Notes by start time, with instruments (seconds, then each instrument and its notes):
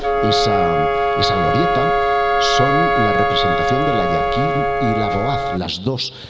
0.00 bassoon C#4, clarinet G#4, oboe C#5, flute F5